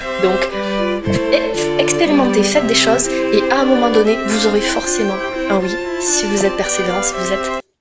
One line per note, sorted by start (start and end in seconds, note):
0.00 0.51 C4
0.00 0.78 G4
0.00 0.49 C5
0.00 0.50 E5
0.49 1.04 G3
0.49 1.00 B4
0.49 1.02 D5
0.78 1.00 F4
1.00 1.54 A3
1.00 1.51 E4
1.00 2.03 A4
1.00 1.54 C5
1.53 2.04 D3
1.53 2.03 F4
1.53 2.52 D5
2.03 2.53 G3
2.03 2.51 B3
2.03 4.58 G4
2.51 3.03 C3
2.51 3.02 C4
2.51 3.03 E5
3.03 3.54 C4
3.03 3.54 E4
3.03 3.57 C5
3.55 4.07 B3
3.55 4.06 D4
3.55 4.04 D5
4.04 4.83 C4
4.04 4.33 C4
4.04 4.30 E5
4.30 4.58 D4
4.30 4.55 F5
4.58 4.83 E4
4.58 6.11 C5
4.58 5.60 G5
4.83 5.08 D4
4.83 5.09 F4
5.08 5.33 E4
5.08 5.34 G4
5.34 5.60 C4
5.34 5.59 E4
5.59 6.61 F4
5.59 5.85 F4
5.59 6.62 A5
5.85 6.06 E4
6.06 6.32 D4
6.06 7.12 D5
6.35 6.61 C4
6.62 7.13 B3
6.62 7.60 G4
6.62 6.87 G5
6.87 7.12 F5
7.12 7.60 C4
7.12 7.60 C5
7.12 7.60 E5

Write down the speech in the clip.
Donc, expérimentez, faites des choses et à un moment donné, vous aurez forcément un oui si vous êtes persévérant, si vous êtes